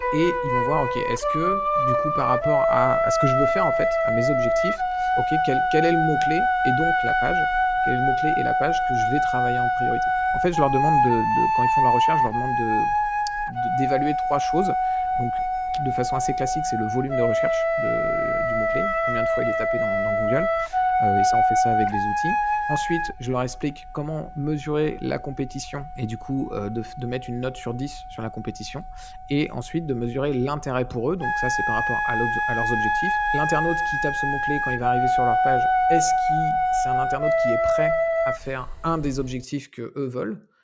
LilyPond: \new Staff \with { instrumentName = "flute" } { \time 4/4 \tempo 4 = 50 b'4 d''4 e''2 | fis''1~ | fis''8. gis''8 a''4 gis''4 fis''8.~ | fis''2~ fis''16 e''4.~ e''16~ |
e''4~ e''16 fis''4 gis''4 fis''8.~ | fis''1~ | fis''2 gis''2~ | gis''4 fis''2 e''4 | }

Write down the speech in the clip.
Et ils vont voir, OK, est-ce que, du coup, par rapport à, ce que je veux faire, en fait, à mes objectifs, OK, quel, quel est le mot-clé et donc la page quel est le mot-clé et la page que je vais travailler en priorité? En fait, je leur demande de, de quand ils font de la recherche, je leur demande de, d'évaluer trois choses. Donc, de façon assez classique, c'est le volume de recherche de, du mot-clé, combien de fois il est tapé dans, Google. Euh, et ça, on fait ça avec des outils. Ensuite, je leur explique comment mesurer la compétition et du coup, euh, de, mettre une note sur 10 sur la compétition. Et ensuite, de mesurer l'intérêt pour eux. Donc ça, c'est par rapport à, à leurs objectifs. L'internaute qui tape ce mot-clé quand il va arriver sur leur page, est-ce que c'est un internaute qui est prêt à faire un des objectifs que eux veulent?